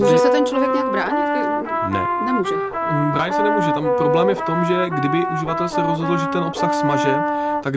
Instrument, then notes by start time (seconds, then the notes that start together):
trombone
0.00 B3
0.51 C4
1.09 D4
1.65 E4
1.91 F4
2.44 G4
2.73 E4
3.29 D4
3.81 B3
4.38 E4
4.90 F#4
5.47 E4
5.71 D4
6.01 C#4
6.57 D4